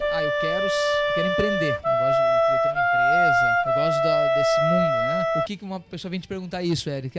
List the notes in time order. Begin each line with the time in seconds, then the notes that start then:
0.00 D5
1.83 E5
2.74 F5
3.64 E5